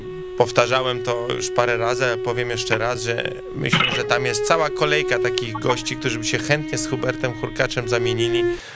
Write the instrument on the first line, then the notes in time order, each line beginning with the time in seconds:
viola
0.00 F#4
3.89 G#4
4.66 F#4
5.45 D#4
7.81 F#4
8.17 F4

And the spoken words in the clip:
powtarzałem to już parę razy, ale powiem jeszcze raz, że myślę, że tam jest cała kolejka takich gości, którzy by się chętnie z Hubertem Hurkaczem zamienili.